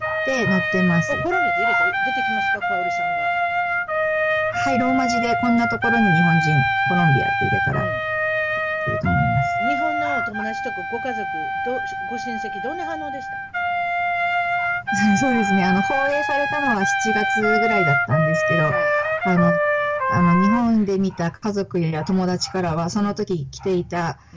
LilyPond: \new Staff \with { instrumentName = "trumpet" } { \time 4/4 \tempo 4 = 93 dis''2 f''4 g''4 | f''2 dis''4 f''4~ | f''4 g''2. | dis''2 f''2 |
g''1~ | g''4 f''2 g''4~ | g''4 gis''4 g''4 f''4 | dis''4 d''8 dis''16 f''16 d''4 c''4 | }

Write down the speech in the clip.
で載ってます。コロンビアで入れた出てきますか、香織さんが。はい、ローマ字でこんなところに日本人、コロンビアって入れたら、うん、来ると思います。日本のお友達とかご家族、どご親戚、どんな反応でした？そうですね。あの、放映されたのは7月ぐらいだったんですけど、はい、あの、あの、日本で見た家族や友達からは、その時着ていた、